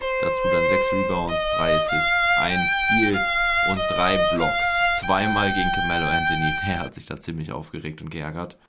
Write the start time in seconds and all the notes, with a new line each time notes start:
0.01 C5
1.28 D#5
1.88 F5
2.48 G5
3.13 F5
3.76 D#5
4.39 F5
5.02 G5